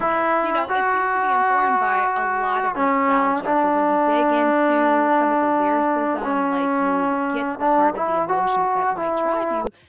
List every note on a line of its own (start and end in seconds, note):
0.00 0.69 E4
0.69 2.75 F#4
2.75 3.44 C#4
3.45 6.20 D4
6.24 7.59 C#4
7.59 7.93 D4
7.95 8.28 E4
8.28 8.96 F#4
8.96 9.65 E4